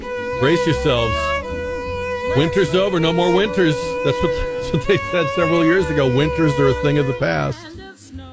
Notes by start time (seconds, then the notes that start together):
0.02 B4
0.96 C#5
1.42 B4
2.95 A#4
3.43 B4
4.84 C#5
5.78 B4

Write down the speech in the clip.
Brace yourselves. Winter's over, no more winters. That's what, that's what they said several years ago. Winters are a thing of the past.